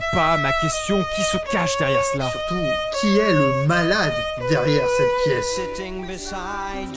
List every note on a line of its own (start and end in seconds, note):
0.00 0.72 E5
0.72 1.45 D#5
1.46 2.19 C#5
2.20 2.93 D#5
2.93 3.66 C#5
3.70 4.40 D#5
4.40 5.86 B4